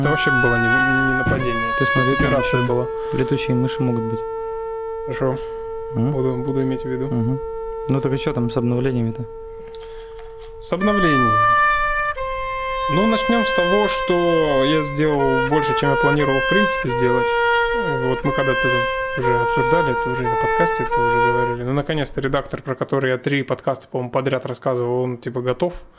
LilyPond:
\new Staff \with { instrumentName = "oboe" } { \time 4/4 \tempo 4 = 89 fis'2 cis''4. b'8 | a'1~ | a'1~ | a'1 |
d''2 c''2~ | c''2~ c''8 ais'8 a'8 ais'8 | c''4 ais'2 c''4~ | c''8 ais'4. a'4 ais'4 | }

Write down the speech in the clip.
Это вообще было не, не нападение, Ты это смотри, ещё- была. Летучие мыши могут быть. Хорошо, Буду, буду иметь в виду. Мгм. Ну так и что там с обновлениями-то? С обновлениями. Ну, начнем с того, что я сделал больше, чем я планировал, в принципе, сделать. Вот мы когда-то там уже обсуждали это, уже и на подкасте это уже говорили. Ну, наконец-то редактор, про который я три подкаста, по-моему, подряд рассказывал, он типа готов.